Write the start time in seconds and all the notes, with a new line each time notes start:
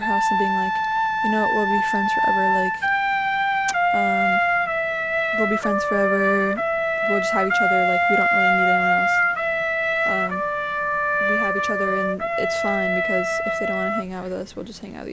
0.00 A5
2.81 G5
3.73 F5
4.67 E5
5.62 D5
6.56 E5
7.49 F5
9.35 E5
10.30 D5
12.19 E5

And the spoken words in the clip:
house and being like you know we'll be friends forever like um we'll be friends forever. We'll just have each other like we don't really need anyone else. Um we have each other and it's fine because if they don't want to hang out with us we'll just hang out with